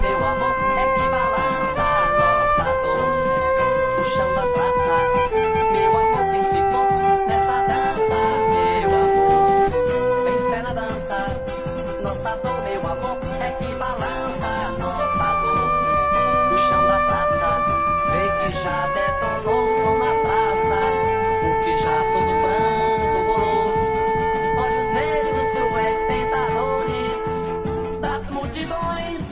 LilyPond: \new Staff \with { instrumentName = "flute" } { \time 4/4 \tempo 4 = 68 c''2 d''4 c''4~ | c''4 b'4 a'4 g'4~ | g'4 a'4 g'4 b'4 | c''1~ |
c''4 d''2.~ | d''4 cis''4 a'2~ | a'1~ | a'1 | }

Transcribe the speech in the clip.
meu amor, é que balança nossa dor. O chão da praça, meu amor, quem ficou nessa dança, meu amor? Tem fé na dança, nossa dor, meu amor, é que balança nossa dor. O chão da praça, vê que já detonou o som na praça porque já todo pranto rolou. Olhos negros, cruéis, tentadores, das multidões